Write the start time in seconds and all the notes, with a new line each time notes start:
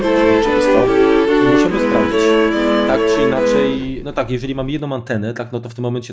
0.00 A3 E4 A4 C5
0.42 B3 D4 B4
0.65 G4
0.86 C#4 E4 A4
1.26 D4 F#4
1.69 G#3 B3 E4 B4
2.10 A3 C#5
2.51 G#3 B3 D5
2.92 A3 C#5
3.35 G#3 B3 B4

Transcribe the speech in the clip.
Kurczę, wiesz to? Musiałbym sprawdzić. Tak czy inaczej, no tak, jeżeli mamy jedną antenę, tak, no to w tym momencie